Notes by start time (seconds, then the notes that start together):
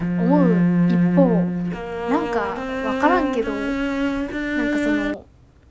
0.00 F3
1.73 A#3
2.56 C4
3.42 C#4
4.32 D4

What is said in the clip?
思う一方なんか分からんけどなんかその